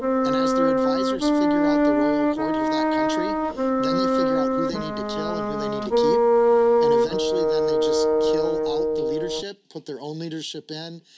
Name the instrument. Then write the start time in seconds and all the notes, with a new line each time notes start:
bassoon
0.00 C4
1.19 D4
2.36 D#4
3.56 C4
4.72 G#3
5.89 A#3
7.08 D#3